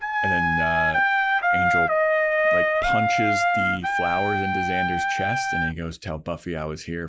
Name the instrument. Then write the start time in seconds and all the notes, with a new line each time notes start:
trumpet
0.00 G#5
0.93 G5
1.41 F5
1.88 D#5
2.82 F5
3.82 G5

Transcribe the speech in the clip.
And then uh Angel like punches the flowers into Xander's chest and he goes, Tell Buffy I was here